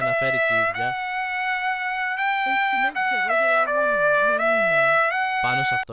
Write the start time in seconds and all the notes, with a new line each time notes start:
0.00 E5
0.74 F#5
2.17 G5
2.95 F#5
3.29 E5
3.66 D5
4.38 E5
5.11 F#5